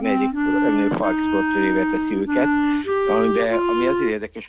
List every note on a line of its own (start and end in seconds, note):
0.00 0.32 C4
0.32 0.96 D4
0.98 2.24 D#4
2.24 2.84 D4
2.84 3.48 G4
3.48 4.12 F4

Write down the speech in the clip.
negyedik legnagyobb faexportőrével teszi őket, amiben, ami azért érdekes,